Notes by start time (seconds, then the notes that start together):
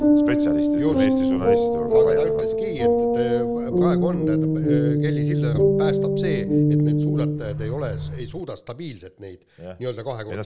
0.00 D4
0.93 C4
1.43 A#3
1.88 A3
2.78 A#3
3.71 F3
4.17 D#3
4.62 D3
5.56 G3
6.47 D3